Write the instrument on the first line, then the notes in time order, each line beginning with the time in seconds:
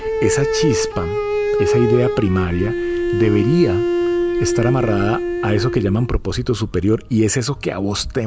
viola
0.00 A4
0.91 G#4
2.24 F#4
2.49 F4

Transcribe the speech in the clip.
esa chispa, esa idea primaria, debería estar amarrada a eso que llaman propósito superior y es eso que a vos te